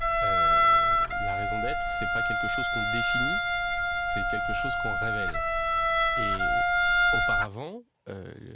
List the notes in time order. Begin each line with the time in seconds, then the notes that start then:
0.00 E5
1.09 F5
5.33 E5
6.37 F5